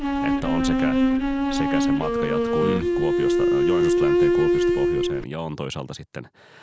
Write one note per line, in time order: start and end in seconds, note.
0.00 0.40 C#4
0.44 1.20 C4
1.20 2.00 C#4
2.01 2.81 A#3
2.81 5.21 F4